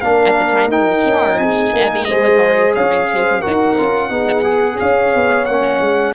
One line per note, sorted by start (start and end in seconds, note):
0.00 0.68 A#3
0.00 0.70 D4
0.00 1.36 A#4
0.00 0.68 F5
0.68 1.02 D#4
0.68 2.06 D#4
0.68 1.38 G5
1.05 1.37 C#4
1.37 1.72 C4
1.37 1.75 G#4
1.37 2.04 G#5
1.73 2.07 A#3
1.73 2.08 A#4
2.04 2.76 G#3
2.04 3.42 G#4
2.04 2.75 C5
2.04 2.72 D#5
2.75 3.44 C#4
2.75 3.09 C#5
2.75 3.41 F5
3.14 3.40 C5
3.40 3.76 F#4
3.40 4.08 A#4
3.40 4.78 F#5
3.46 3.79 D#4
3.77 4.09 C#4
3.77 4.09 F4
4.09 4.77 B3
4.09 4.43 D#4
4.09 4.79 G#4
4.43 5.46 G#4
4.79 5.14 C#4
4.79 6.13 C#5
4.79 5.45 F5
5.14 5.48 B3
5.45 5.80 A#3
5.45 6.13 C#4
5.45 6.13 F#5
5.80 6.13 G#3